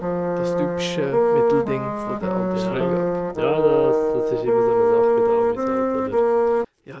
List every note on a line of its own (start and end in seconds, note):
0.00 1.11 F3
1.11 1.64 A#3
1.64 2.20 G#3
2.20 2.76 F#3
2.77 3.32 F3
3.34 4.45 D#3
4.45 5.55 A#3
5.55 6.10 C4
6.11 6.65 A#3